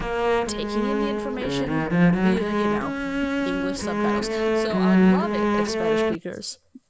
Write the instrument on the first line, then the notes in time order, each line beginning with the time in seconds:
cello
0.00 A#3
0.46 G#3
1.44 C#3
1.67 D#3
1.90 F3
2.13 F#3
2.38 G#3
2.81 C#4
3.81 G#3
4.23 A3
4.72 F#3
5.20 G#3
5.66 A3